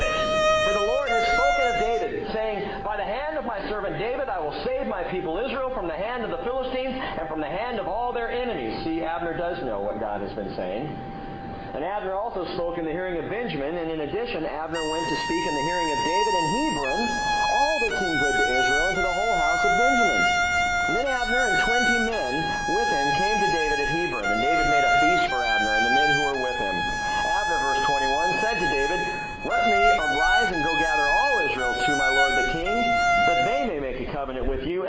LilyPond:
\new Staff \with { instrumentName = "violin" } { \time 4/4 \tempo 4 = 57 dis''4 f''4 g''2~ | g''1~ | g''1~ | g''2 ais''2 |
gis''4 fis''4 f''2 | fis''4 gis''2 f''4 | g''4 gis''2. | f''8 fis''8 gis''4 fis''4 f''4 | }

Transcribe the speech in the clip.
it. For the Lord has spoken of David, saying, By the hand of my servant David I will save my people Israel from the hand of the Philistines and from the hand of all their enemies. See, Abner does know what God has been saying. And Abner also spoke in the hearing of Benjamin, and in addition, Abner went to speak in the hearing of David and Hebron, all that seemed good to Israel, and to the whole house of Benjamin. And then Abner and twenty men with him came to David at Hebron, and David made a feast for Abner and the men who were with him. Abner, verse 21, said to David, Let me arise and go gather all Israel to my lord the king, that they may make a covenant with you,